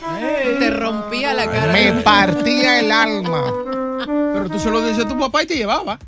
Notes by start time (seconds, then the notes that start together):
0.01 E4
0.20 D#4
0.42 C#4
0.82 G#3
1.22 A3
2.05 D4
3.23 B3
3.64 C4
4.05 D4
4.48 D#4